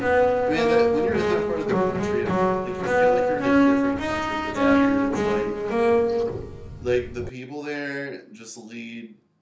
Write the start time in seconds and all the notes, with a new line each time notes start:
0.00 B3
0.56 A#3
1.14 G#3
1.72 F#3
1.99 G#3
2.28 F#3
2.85 B3
3.40 C#4
3.98 D#4
4.55 C#4
5.15 G#3
5.70 A#3